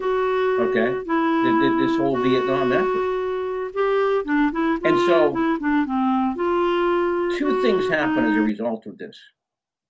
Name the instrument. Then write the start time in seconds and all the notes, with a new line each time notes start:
clarinet
0.00 F#4
1.05 E4
2.11 F#4
3.73 G4
4.24 D4
4.51 E4
4.80 F4
5.31 E4
5.59 D4
5.85 C4
6.35 F4
7.40 F#4
7.98 D#4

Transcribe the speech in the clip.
Okay. This whole Vietnam effort. And so two things happen as a result of this.